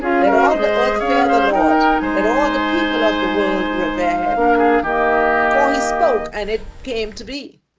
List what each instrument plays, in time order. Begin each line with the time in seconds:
0.00 bassoon C#4, clarinet F4, oboe G#4, flute F5
0.26 clarinet F#4, oboe A#4
0.49 bassoon G#3, oboe C5, flute D#5
0.55 clarinet G#4
0.99 bassoon C#4, oboe C#5, flute F5
1.28 oboe C5
1.49 bassoon D#4, clarinet D#4, oboe A#4, flute G5
1.99 bassoon G#3, oboe C5, flute G#5
3.99 flute F5
4.35 bassoon A#3, clarinet D4, oboe A#4
4.57 oboe G#4
4.82 bassoon D#3, clarinet A#3, oboe G4, flute D#5